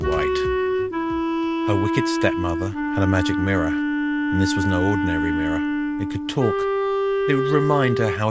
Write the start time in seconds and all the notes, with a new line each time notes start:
0.00 F#4
0.89 E4
2.71 D4
6.37 G4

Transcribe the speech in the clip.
White. Her wicked stepmother had a magic mirror, and this was no ordinary mirror. It could talk. It would remind her how